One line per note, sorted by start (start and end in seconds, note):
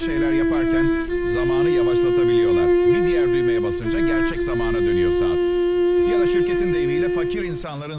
0.00 1.08 E4
1.08 3.81 F4
3.84 4.34 E4
4.34 7.62 F4